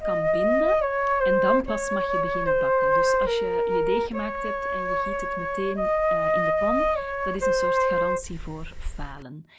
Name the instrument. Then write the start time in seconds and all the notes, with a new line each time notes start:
flute
0.00 D#5
0.81 C#5
1.20 C5
1.66 C#5
2.45 C5
3.26 A#4
4.12 C#5
5.76 D#5
6.96 C#5
7.40 C5